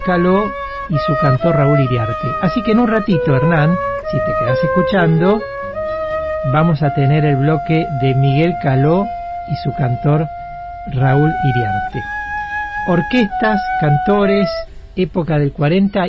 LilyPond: \new Staff \with { instrumentName = "flute" } { \time 4/4 \tempo 4 = 131 cis''2 dis''4 e''4 | dis''2~ dis''8. b'4 cis''16~ | cis''8. dis''4 c''4 gis'4 cis''16~ | cis''8 dis''2~ dis''16 f''4~ f''16~ |
f''1~ | f''1 | fis''2 gis''2~ | gis''4 fis''2 e''4 | }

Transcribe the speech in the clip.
Caló y su cantor Raúl Iriarte. Así que en un ratito, Hernán, si te quedas escuchando, vamos a tener el bloque de Miguel Caló y su cantor Raúl Iriarte. Orquestas, cantores, época del 40